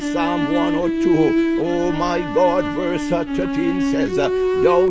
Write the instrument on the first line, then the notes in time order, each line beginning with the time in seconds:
viola
0.00 D4
0.83 E4
1.64 D4
3.26 C#4
4.07 F#4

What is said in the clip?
Psalm 102. Oh my God, verse uh, 13 says, Thou